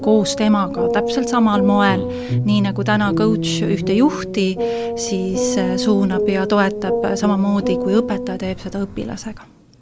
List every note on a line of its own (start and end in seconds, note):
0.00 0.75 C#4
0.75 1.51 A#3
1.53 2.29 B3
2.29 3.04 B2
3.06 3.80 E3
3.80 4.56 F#3
4.56 5.32 A#3
5.33 6.09 B3
6.10 6.86 G#3
6.86 7.21 A#3
7.21 7.59 F#3
7.62 8.38 B3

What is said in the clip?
koos temaga täpselt samal moel mm., nii nagu täna coach ühte juhti, siis äh, suunab ja toetab samamoodi, kui õpetaja teeb seda õpilasega.